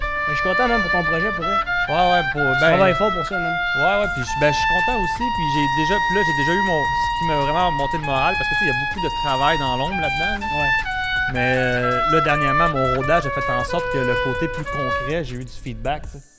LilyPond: \new Staff \with { instrumentName = "oboe" } { \time 4/4 \tempo 4 = 127 d''2. e''8 f''8 | g''4 f''8. e''4~ e''16 f''4~ | f''4 a''2 ais''4~ | ais''1~ |
ais''4 gis''2 ais''4~ | ais''4 g''4 a''4 fis''4 | g''8 fis''8 e''4 d''4 e''8 d''8 | cis''4 b'2 cis''4 | }